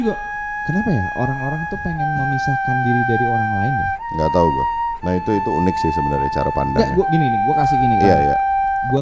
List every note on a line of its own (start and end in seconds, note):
0.00 1.97 G#5
1.97 3.97 G5
3.98 4.98 A#5
5.00 6.98 A5
6.98 8.97 G5